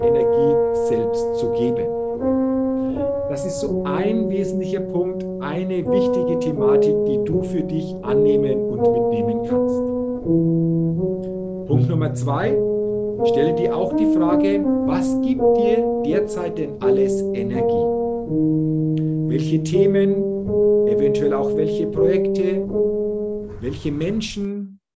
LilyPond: \new Staff \with { instrumentName = "tuba" } { \time 4/4 \tempo 4 = 82 ais2. c'4 | cis'4 fis2. | b4 gis4 fis4 gis4 | ais4 b4 e4 fis4 |
b,4 gis4 ais4 dis'8 d'8 | c'4 ais4 gis4 g4 | ais4 dis2 g4 | gis2 g4 gis4 | }